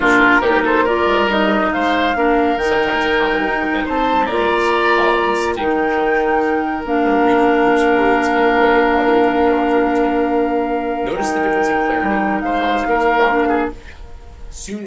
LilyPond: <<
  \new Staff \with { instrumentName = "flute" } { \time 4/4 \tempo 4 = 140 ais'4. c''8 d''4 dis''4 | f''2 g''2~ | g''4 a''4 ais''2~ | ais''4 g''2. |
f''1~ | f''1~ | f''2 g''2~ | g''4 f''2. | }
  \new Staff \with { instrumentName = "oboe" } { \time 4/4 f'4 g'8 a'8 ais'2 | c''4 ais'2.~ | ais'4 c''4 d''2~ | d''4 ais'2.~ |
ais'1~ | ais'1~ | ais'1~ | ais'4 c''4 ais'4. gis'8 | }
  \new Staff \with { instrumentName = "clarinet" } { \time 4/4 d'4 dis'4 f'4 dis'4~ | dis'4 d'4 dis'2~ | dis'2 f'2~ | f'4 dis'2. |
d'1~ | d'1~ | d'2 dis'2~ | dis'2. d'4 | }
  \new Staff \with { instrumentName = "bassoon" } { \time 4/4 ais,4 ais4. gis8 g4 | gis4 ais4 dis2 | dis'4 c'4 ais2~ | ais4 dis2. |
ais1~ | ais1~ | ais2 dis2 | g4 gis4 ais2 | }
>>